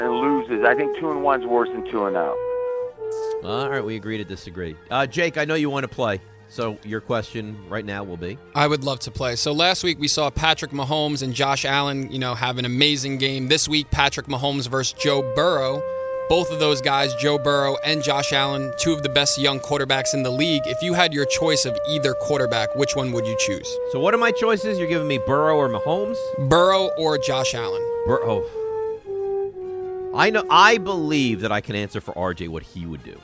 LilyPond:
\new Staff \with { instrumentName = "horn" } { \time 4/4 \tempo 4 = 61 a'8 gis'8 fis'4 b'4 a'8 gis'8 | a'1~ | a'1~ | a'2.~ a'16 c''8.~ |
c''4~ c''16 d''2~ d''8.~ | d''16 dis''4~ dis''16 c''8 d''4. c''8 | b'4 c''2 d''8 c''8 | ais'4 a'8 g'8 fis'2 | }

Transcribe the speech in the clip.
and loses, I think two and one's worse than two and zero. All right, we agree to disagree. Uh, Jake, I know you want to play, so your question right now will be. I would love to play. So last week we saw Patrick Mahomes and Josh Allen, you know, have an amazing game. This week, Patrick Mahomes versus Joe Burrow. Both of those guys, Joe Burrow and Josh Allen, two of the best young quarterbacks in the league. If you had your choice of either quarterback, which one would you choose? So what are my choices? You're giving me Burrow or Mahomes? Burrow or Josh Allen? Burrow. Oh, I know. I believe that I can answer for RJ what he would do.